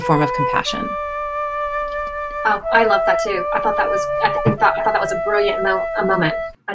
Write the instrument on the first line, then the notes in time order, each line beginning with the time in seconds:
flute
0.00 B4
0.65 D5
2.62 E5
3.25 D5
4.57 E5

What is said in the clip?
form of compassion. Oh i love that too. I thought that was i think that i thought that was a brilliant mo- a moment. I